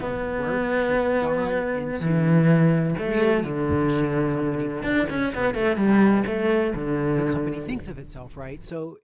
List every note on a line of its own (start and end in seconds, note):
0.00 2.00 B3
2.00 2.94 E3
2.98 3.43 A3
3.43 4.83 D3
4.83 5.06 D4
5.09 5.33 C#4
5.34 5.54 B3
5.54 5.76 A3
5.76 6.23 G3
6.26 6.73 A3
6.75 7.69 D3